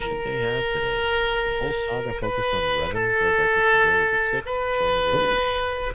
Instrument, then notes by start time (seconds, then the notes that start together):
oboe
0.00 A#4
2.22 B4
2.94 A4
4.45 B4